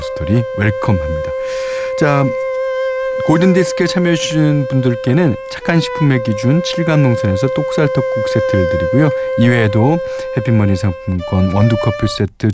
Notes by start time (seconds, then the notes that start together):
0.00 C5
5.60 B4
6.10 C5
11.18 D5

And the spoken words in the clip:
스토리 welcome합니다. 자 골든 디스크에 참여해 주신 분들께는 착한 식품의 기준 칠갑농산에서 쌀떡국 세트를 드리고요. 이외에도 해피머니 상품권 원두 커피 세트,